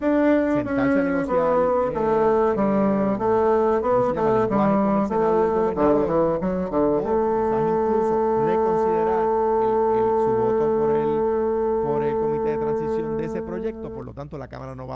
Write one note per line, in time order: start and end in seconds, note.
0.00 0.64 D4
0.64 1.27 C#4
1.27 1.91 B3
1.94 2.55 A3
2.55 3.18 G3
3.18 3.81 A3
3.81 4.13 B3
4.15 4.47 A3
4.49 5.08 G3
5.08 5.72 A3
5.75 6.06 D3
6.06 6.38 E3
6.40 6.70 F#3
6.70 7.02 D3
7.03 14.03 A3